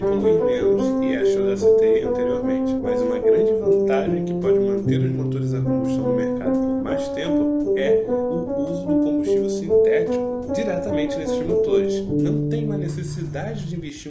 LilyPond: \new Staff \with { instrumentName = "tuba" } { \time 4/4 \tempo 4 = 149 g8 a8 b8 g8 c'4 g4 | a4 b4 c'4 b4 | a4 g4 f4 g4 | c2 c'4 b4 |
c'4 cis'4 d'4 g8 a8 | b4 cis'4 d'4 g4 | a4 b4 cis'4 d'8 cis'8 | b8 a8 g4 d2 | }